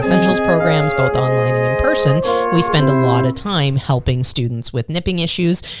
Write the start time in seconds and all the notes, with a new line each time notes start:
0.00 C4 G#4 D#5 G#5
0.58 C#4 F5
0.87 C#5
1.11 G#3 C5 D#5
2.22 A#3 F4 C#5
2.50 A#4
2.65 G#4
2.75 C4 E4 G4 C5